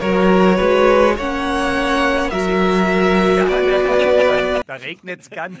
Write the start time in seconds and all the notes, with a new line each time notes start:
0.00 F#3 F#4 A#4 C#5
0.56 G#3 B4
1.15 A#3 C#4 C#5 F#5
2.30 F#3 F#4 A#4 E5
3.47 B3 B4 D5